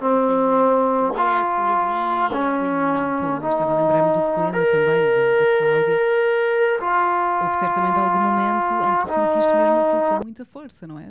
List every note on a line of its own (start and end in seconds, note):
0.00 1.13 C4
1.17 2.31 F4
2.32 3.41 C#4
3.41 4.53 D#4
4.53 6.79 A#4
6.80 9.07 F4
9.08 10.21 D#4